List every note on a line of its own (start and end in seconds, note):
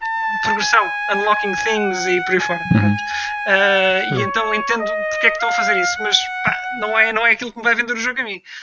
0.00 0.58 A5
0.58 1.76 G#5
1.76 2.36 F#5
2.38 3.57 G#5
3.57 4.16 F#5
4.16 4.76 C#5
4.79 5.38 D#5
5.38 5.95 F5
5.95 7.15 F#5